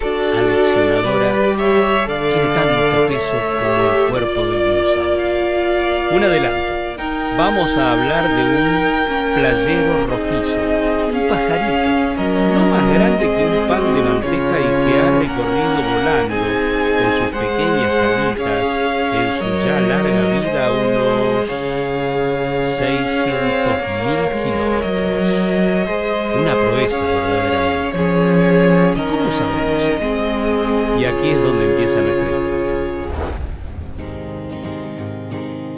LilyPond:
<<
  \new Staff \with { instrumentName = "violin" } { \time 4/4 \tempo 4 = 58 d''4. e''8 f''4 e''4 | d''4 f''4.~ f''16 g''4~ g''16~ | g''4.~ g''16 dis''4 f''4 dis''16~ | dis''4.~ dis''16 cis''4 fis''4 gis''16~ |
gis''8. fis''4 f''4 dis''4~ dis''16~ | dis''8. f''2.~ f''16 | dis''2 f''4 cis''4 | dis''2 cis''2 | }
  \new Staff \with { instrumentName = "violin" } { \time 4/4 a'4 b'8 cis''8 d''4 cis''4 | d''2~ d''8. ais'4~ ais'16~ | ais'4.~ ais'16 gis'2 ais'16~ | ais'8. gis'8 fis'8 f'4 ais'4 gis'16~ |
gis'8. c''4 cis''2 c''16~ | c''8. cis''2.~ cis''16~ | cis''4 c''4 cis''4 gis'4 | ais'4 gis'2. | }
  \new Staff \with { instrumentName = "viola" } { \time 4/4 fis'4 g'4 a'4. g'8 | f'2~ f'8. dis'4~ dis'16~ | dis'8. cis'4 dis'4 cis'4~ cis'16~ | cis'8. c'4 cis'2 dis'16~ |
dis'8. gis'2 ais'4 gis'16~ | gis'2. ais'4~ | ais'4 gis'2 cis'4~ | cis'4 c'4 f'2 | }
  \new Staff \with { instrumentName = "cello" } { \time 4/4 d'4 g4 d4 a4 | ais2~ ais8. dis'4~ dis'16~ | dis'8. ais4 c'4 cis'4 fis16~ | fis8. gis4 cis4 ais4 c'16~ |
c'8. gis4 cis'4 fis4 gis16~ | gis8. cis4~ cis16 cis'8 c'8 ais8 gis8 | fis4 gis4 cis'4 f4 | dis4 gis4 cis2 | }
>>